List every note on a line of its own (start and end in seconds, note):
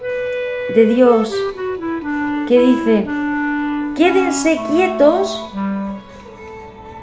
0.00 1.00 B4
1.02 1.27 A4
1.29 1.54 G4
1.54 1.77 F#4
1.77 2.01 E4
2.01 2.51 D4
2.52 3.02 E4
3.03 4.00 D4
4.00 4.50 C#4
4.53 5.50 A3
5.50 6.00 G3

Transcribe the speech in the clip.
de Dios que dice, quédense quietos